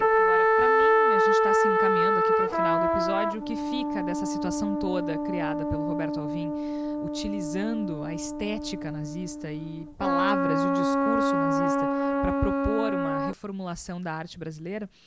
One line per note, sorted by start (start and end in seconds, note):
0.00 2.50 A4
2.51 3.34 E4
3.34 10.00 D4
10.00 13.33 C#4